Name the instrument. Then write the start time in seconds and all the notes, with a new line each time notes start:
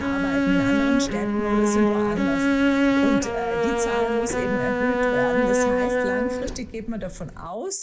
cello
0.00 C#4
1.10 G#3
2.17 C#4
3.22 A#3
4.32 B3